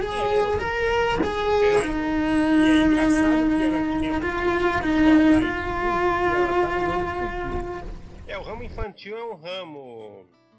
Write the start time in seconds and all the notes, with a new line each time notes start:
0.00 G#4
0.58 A#4
1.23 G#4
1.81 D#4
4.21 F4
4.82 D#4
5.41 F4